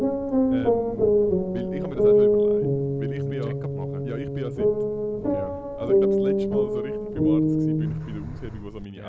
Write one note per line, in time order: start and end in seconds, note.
0.00 0.31 C#4
0.31 0.63 C4
0.64 0.97 A#3
0.99 1.29 G#3
1.29 1.94 F#3
1.97 2.61 G#3
2.61 4.57 C#3
4.58 5.23 G#3
5.24 5.88 C#4
5.88 6.50 G3
6.50 7.15 G#3
7.17 7.81 D#3